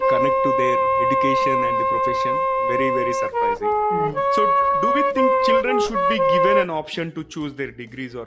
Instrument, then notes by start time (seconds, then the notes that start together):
saxophone
0.00 C5
3.31 A#4
3.59 G#4
4.13 C#5
5.14 C5
5.63 G#4
5.91 C#5
6.16 C5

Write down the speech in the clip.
connect to their education and the profession. Very, very surprising. Right. So, do we think children should be given an option to choose their degrees or